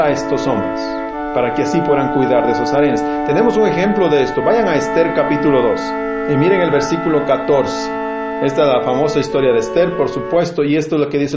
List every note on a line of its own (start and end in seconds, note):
0.00 1.09 C#4
0.00 1.12 E4
0.00 10.37 A4
0.00 1.11 E5
1.10 2.19 D4
1.10 4.36 D4
1.10 4.36 F#5
2.19 4.37 D3
4.36 10.37 A3
4.36 9.27 C#4
4.36 9.27 E5
9.29 10.37 F#4
9.29 10.37 C#5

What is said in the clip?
a estos hombres para que así puedan cuidar de esos arenes. Tenemos un ejemplo de esto. Vayan a Esther capítulo 2 y miren el versículo 14. Esta es la famosa historia de Esther, por supuesto, y esto es lo que dice